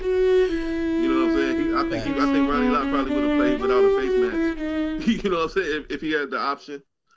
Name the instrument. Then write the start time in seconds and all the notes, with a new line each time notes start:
viola
0.00 F#4
0.48 E4
2.04 C#4
2.53 B3
2.81 C#4
3.08 D4
3.59 G4
4.03 F#4
4.32 E4
4.56 D#4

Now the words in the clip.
You know what I'm saying? He, I think he, I think Ronnie Lott probably would have played without a face mask. you know what I'm saying? If, if he had the option,